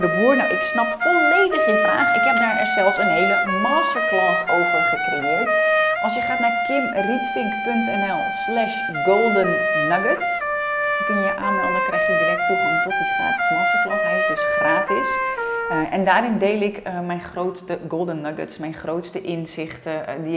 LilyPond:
\new Staff \with { instrumentName = "trumpet" } { \time 4/4 \tempo 4 = 121 dis''2 f''4 dis''4 | f''4 fis''4 f''4 cis''4 | dis''4 f''4 fis''8 f''8 dis''4 | f''2 g''2~ |
g''2 f''4 dis''4 | d''8 f''8 d''2 c''4 | dis''4 f''4 g''4 f''4 | dis''4 d''4 c''4 ais'4 | }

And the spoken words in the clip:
de Boer? Nou, ik snap volledig je vraag. Ik heb daar zelfs een hele masterclass over gecreëerd. Als je gaat naar kimrietvink.nl slash golden nuggets, dan kun je je aanmelden, dan krijg je direct toegang tot die gratis masterclass. Hij is dus gratis. Uh, en daarin deel ik uh, mijn grootste golden nuggets, mijn grootste inzichten uh, die